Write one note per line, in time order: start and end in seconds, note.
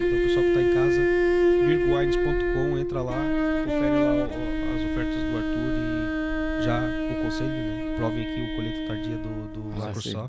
0.00 3.06 F4
3.09 3.67 D#4
3.67 4.28 D4
4.30 9.79 D#4